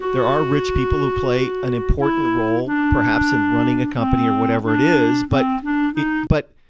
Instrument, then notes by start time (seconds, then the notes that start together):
clarinet
0.00 F#4
1.98 E4
2.64 D4
3.95 C4
4.62 D4
5.27 C4
5.62 D4
5.93 D#4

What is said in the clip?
there are rich people who play an important role, perhaps in running a company or whatever it is, but it, but